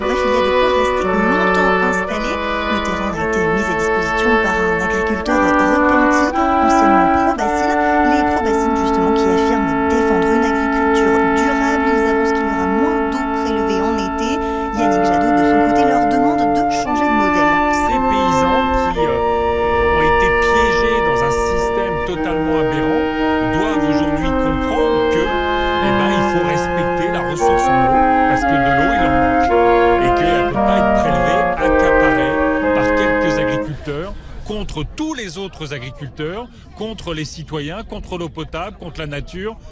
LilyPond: <<
  \new Staff \with { instrumentName = "flute" } { \time 4/4 \tempo 4 = 57 d''2. cis''4~ | cis''4 d''4 g''4 fis''4 | e''1~ | e''2 f''2 |
a''2 ais''2~ | ais''4 g''2. | gis''2 g''4 f''4~ | f''4 dis''8 cis''8 c''8 cis''8 c''4 | }
  \new Staff \with { instrumentName = "oboe" } { \time 4/4 b'4 a'4 b'4 a'4~ | a'4 g'8 fis'8 e'4 a'4~ | a'1~ | a'1 |
d''4 c''4 d''2~ | d''4 ais'2 c''4~ | c''2 cis''8 gis'4. | cis''8 c''8 ais'8 gis'8 g'4 gis'4 | }
  \new Staff \with { instrumentName = "clarinet" } { \time 4/4 fis'2 e'2~ | e'4 d'4 e'4 d'4 | cis'1~ | cis'2 d'2 |
f'1~ | f'4 dis'2. | f'2~ f'8 dis'8 cis'8 dis'8 | f'4 ais4 dis'2 | }
  \new Staff \with { instrumentName = "bassoon" } { \time 4/4 b4 fis4 gis4 a4~ | a4 b4 cis'4 d'4 | a1~ | a2 d2 |
d'4 c'4 ais2~ | ais4 dis4 dis'8 d'8 c'8 ais8 | gis8 g8 f4 ais16 c'8. cis'8 c'8 | ais8 gis8 g8 f8 dis4 gis4 | }
>>